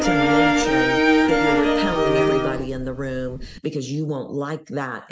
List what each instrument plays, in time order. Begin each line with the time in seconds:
0.00 cello A#3, viola D4, violin A#4 F5
0.63 cello D#4, viola D#4, violin G5
1.27 cello A#3, viola D4, violin F5
1.63 violin D#5
1.92 cello D#3, viola G4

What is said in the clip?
to mention that you're repelling everybody in the room because you won't like that.